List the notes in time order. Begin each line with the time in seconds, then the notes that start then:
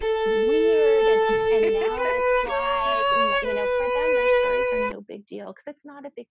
0.00 A4
1.97 B4
2.49 C#5
3.43 B4